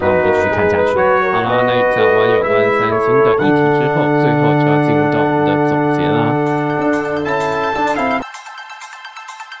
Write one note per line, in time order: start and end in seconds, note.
0.00 0.23 B3
0.00 0.96 D#4
0.00 0.48 F#4
0.00 0.96 B4
0.23 0.47 A#3
0.49 0.92 G#3
0.49 0.73 G#4
0.73 1.22 B4
0.92 1.41 F#3
0.92 2.41 F#4
0.92 1.45 C#5
1.23 1.44 A#4
1.44 1.93 B3
1.44 2.89 B4
1.44 2.43 D#5
1.96 2.44 A3
2.41 2.89 G#3
2.41 3.37 E4
2.41 2.91 E5
2.89 3.38 A3
2.89 8.22 A4
2.89 3.38 C#5
3.38 6.77 D3
3.38 7.24 D4
3.38 7.24 F#5
6.77 7.26 D4
7.24 7.74 C#4
7.24 7.73 E4
7.24 7.95 A5
7.75 7.97 D4
7.75 7.96 D4
7.95 8.21 C4
7.95 8.20 E4
7.95 8.20 F5